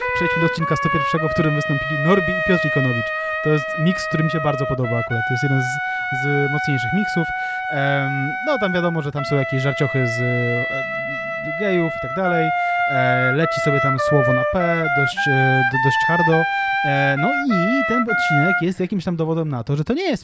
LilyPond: \new Staff \with { instrumentName = "trumpet" } { \time 4/4 \tempo 4 = 103 b'4 cis''4 dis''2~ | dis''1~ | dis''16 e''8 fis''2.~ fis''16~ | fis''2.~ fis''8. e''16~ |
e''1~ | e''4 f''2 e''4 | d''4 e''8 f''8 g''4 a''4 | g''4. f''8 e''4 f''4 | }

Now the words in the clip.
Przejdźmy do odcinka 101, w którym wystąpili Norbi i Piotr Ikonowicz. To jest miks, który mi się bardzo podoba akurat. To jest jeden z, z mocniejszych miksów. No tam wiadomo, że tam są jakieś żarciochy z e, gejów i tak dalej. E, leci sobie tam słowo na P, dość, e, do, dość hardo. E, no i ten odcinek jest jakimś tam dowodem na to, że to nie jest